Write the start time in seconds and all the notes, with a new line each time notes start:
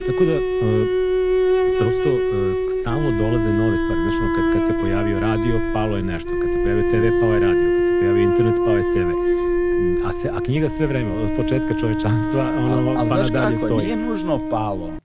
0.01 F#4
2.87 E4
6.23 F4
10.53 D#4